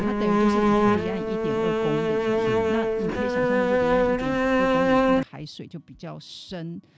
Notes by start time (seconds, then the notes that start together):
0.00 G#3
0.98 A3
3.14 B3
4.19 C4